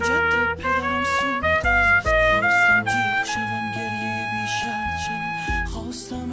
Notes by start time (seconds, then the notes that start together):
0.00 A#4
0.63 C5
0.81 C#5
1.42 D#5
1.63 F5
2.05 D#5
2.41 F5
2.85 G5
3.26 G#5